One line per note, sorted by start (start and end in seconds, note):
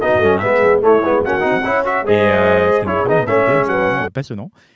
0.00 0.18 B3
0.00 0.22 D#4
0.00 0.41 F#4
0.00 0.38 D#5
0.18 0.38 A3
0.18 0.41 C#4
0.38 0.80 G#3
0.38 0.81 B3
0.38 0.79 E5
0.45 0.82 G#4
0.80 1.01 A3
0.80 1.22 E4
0.80 1.24 C#5
1.04 1.25 G#3
1.04 1.24 B3
1.22 1.44 A#3
1.22 1.40 C#4
1.22 1.63 F#4
1.22 1.85 F#5
1.40 1.64 C4
1.40 1.60 D#4
1.64 2.02 C#4
1.64 1.85 E4
1.64 2.05 C#5
1.85 2.05 F#4
1.85 2.05 E5
2.02 2.84 G#3
2.02 2.85 G#4
2.02 2.86 C5
2.02 2.86 D#5
2.85 3.05 C#4
2.85 3.06 E4
2.85 3.26 G#4
2.85 3.06 C#5
3.06 3.28 B3
3.06 3.27 D#4
3.06 3.26 D#5
3.26 3.47 A3
3.26 4.08 C#4
3.26 3.66 C#5
3.26 3.67 E5
3.47 3.66 G#3
3.66 4.07 F#3
3.66 3.99 B4
3.66 4.08 F#5
4.00 4.08 A4